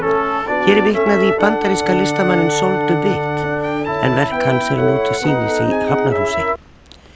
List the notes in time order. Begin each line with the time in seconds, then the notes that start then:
0.00 A3 C#4 A4
0.47 B3 D4 F#4 D5
0.92 A3 C#4 A4 E5
1.38 D4 F#5
1.83 D3
3.42 D4
3.63 G5
3.84 C#4 E4 A5
4.29 B3 B4 G5
4.75 A3 C#5 F#5
5.21 B3 D#4 B4
5.45 A4
5.66 C4 G#4 G#5
5.87 F#5
6.08 C#4 E4 E5
6.35 A#4